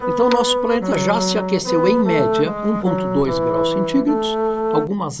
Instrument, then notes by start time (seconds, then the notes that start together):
bassoon
0.00 B3
0.80 F#3
1.64 B3
2.04 A3
2.44 G#3
2.83 F#3
3.25 E3
4.06 A3